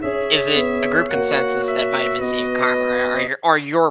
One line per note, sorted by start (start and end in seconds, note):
0.00 0.54 C#4
0.00 1.09 G#4
0.00 2.17 C#5
0.00 1.09 E5
0.54 1.09 B3
1.09 2.19 A#3
1.09 3.27 F#4
1.09 1.63 F#5
1.66 2.20 E5
2.17 3.27 B3
2.17 3.27 B4
2.17 3.27 D#5